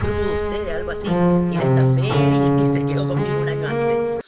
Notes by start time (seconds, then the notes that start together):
0.01 G#3
1.07 F3
1.58 C3
2.12 C#3
3.17 G#3
3.68 A#3